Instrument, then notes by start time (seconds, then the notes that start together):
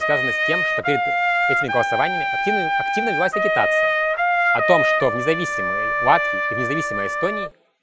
trumpet
0.00 D#5
0.84 F5
1.67 G5
3.32 D#5
4.17 F5
4.58 D#5
5.00 D5